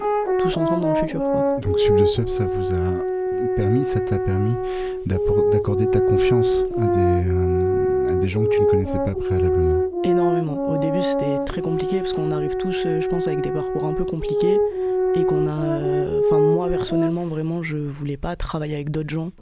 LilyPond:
\new Staff \with { instrumentName = "horn" } { \time 4/4 \tempo 4 = 112 gis'8 fis'8 e'8 dis'8 cis'4 gis'4 | fis'1~ | fis'4. gis'4 fis'4.~ | fis'8 f'4 fis'2 gis'8~ |
gis'8 cis'8 fis'4. f'4 cis'8~ | cis'4. fis'2~ fis'8~ | fis'2~ fis'8 gis'4 fis'8~ | fis'4 e'8 fis'8 gis'4 fis'8 e'8 | }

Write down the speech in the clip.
tous ensemble dans le futur. Quoi. Donc Sub de Sub, ça vous a permis, ça t'a permis d'accorder ta confiance à des, euh, à des gens que tu ne connaissais pas préalablement? Énormément. Au début, c'était très compliqué parce qu'on arrive tous, euh, je pense, avec des parcours un peu compliqués et qu'on a. Euh, enfin, moi personnellement, vraiment, je voulais pas travailler avec d'autres gens.